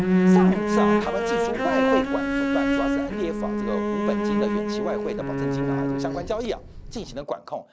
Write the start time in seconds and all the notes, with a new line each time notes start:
0.00 F#3
0.54 G#3
1.03 A#3
1.58 C4
2.05 C#4
3.12 G#3
5.18 C#3